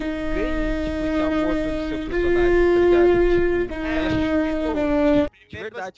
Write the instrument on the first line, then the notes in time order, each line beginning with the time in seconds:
viola
0.00 D#4
2.11 F4
3.69 D#4
4.75 D4